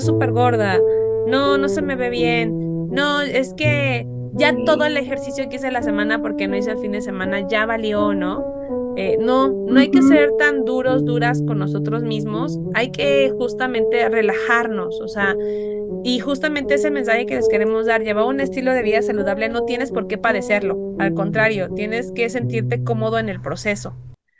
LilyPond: \new Staff \with { instrumentName = "tuba" } { \time 4/4 \tempo 4 = 83 a,4 a4 g8 fis8 e4 | fis4 b,4 b4 cis'4 | d'4 b4 cis'4 d'8 cis'8 | b8 a8 g4 a4 d4~ |
d4 e8 fis8 gis4 a4~ | a4 gis4 fis4 gis4 | a4 gis8 fis8 gis8 cis'8 ais8 fis8 | b8 g8 e8 cis8 fis4 b,4 | }